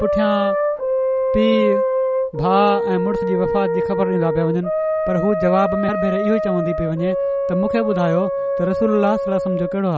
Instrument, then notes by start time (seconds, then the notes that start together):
horn
0.00 D5
0.79 C5
2.34 A#4
4.63 D#5
6.95 C#5